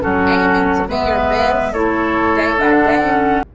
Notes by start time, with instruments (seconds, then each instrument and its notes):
0.00 bassoon F#3, clarinet C#4, oboe F#4, flute A4
0.87 bassoon G#3, clarinet B3, oboe B4, flute E5
1.72 bassoon A3, clarinet E4, oboe A4, flute C#5
2.57 bassoon D3, clarinet D4, flute F#5
3.02 clarinet C#4